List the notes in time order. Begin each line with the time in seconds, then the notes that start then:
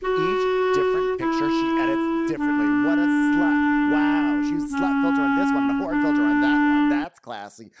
0.02 F#4
1.18 E4
2.36 D4
4.69 C#4
5.88 D4